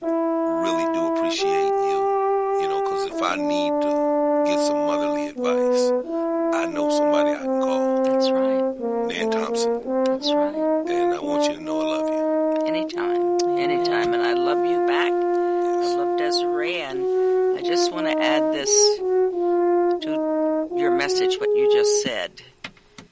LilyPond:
\new Staff \with { instrumentName = "horn" } { \time 4/4 \tempo 4 = 87 e'2 g'2~ | g'8 e'16 d'2. b16~ | b8. e'4 d'4 c'4~ c'16~ | c'8. ais8 a8 ais8 c'8 d'8 dis'8 f'16~ |
f'16 d'8 dis'2 f'4~ f'16~ | f'1~ | f'8 fis'4 f'8 dis'4 gis'8 fis'8 | f'4 dis'4 f'8 fis'8 gis'4 | }